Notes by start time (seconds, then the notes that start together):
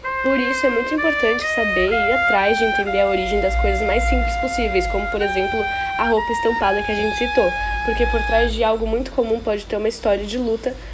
0.03 C5
0.97 D5
1.40 D#5
1.90 F5
2.37 G5
2.85 F5
5.19 G5
6.16 A#5
6.61 G#5